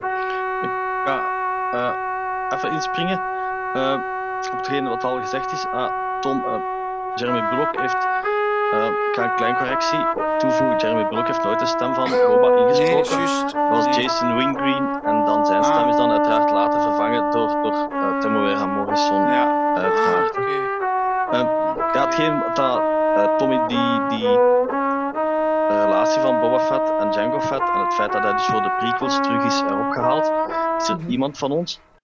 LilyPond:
\new Staff \with { instrumentName = "trombone" } { \time 4/4 \tempo 4 = 62 fis'1~ | fis'2.~ fis'8 e'8 | fis'8 gis'4 fis'8 e'8 dis'4 e'8~ | e'8 b4 cis'8 d'8 e'8 cis'8 d'8~ |
d'2~ d'8 cis'4 d'8~ | d'8 a'8 g'8 fis'8 dis'8 e'4 dis'8~ | dis'8 cis'8 b8 cis'8 dis'2~ | dis'8 f'8 fis'4 cis'4 dis'8 e'8 | }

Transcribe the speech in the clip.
Ik ga uh, even inspringen uh, op hetgeen wat al gezegd is. Ah, Tom, Jeremy Bullock heeft, ga een klein correctie toevoegen. Jeremy Bullock heeft nooit de stem van Boba ingesproken. Nee, just, dat was nee. Jason Wingreen en dan zijn Ah. stem is dan uiteraard later vervangen door, door uh, Temuera Morrison. Ja, Uiteraard, Ah, oké. Ehm, Oké. Ja, hetgeen wat dat, eh, Tommy, die, die relatie van Boba Fett en Jango Fett en het feit dat hij dus voor de prequels terug is erop gehaald, is er Mhm. iemand van ons